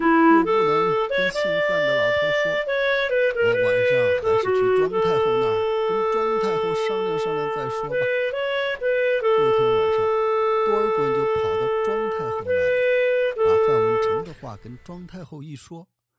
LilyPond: \new Staff \with { instrumentName = "clarinet" } { \time 4/4 \tempo 4 = 135 e'4 a'4. cis''8 d''4~ | d''2 cis''4 b'8 ais'8 | b'4. a'8 fis'4 a'4~ | a'1~ |
a'4.~ a'16 b'4 cis''4 b'16~ | b'8. a'2.~ a'16~ | a'1 | b'2 a'2 | }